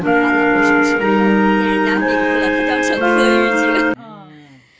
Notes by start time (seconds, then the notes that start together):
0.00 A#3 D4 A#4 F5
0.53 G#3
0.99 G3 D#4 A#5
1.97 G#3 C5 G#5
2.96 A3 F4 F5
3.48 D#4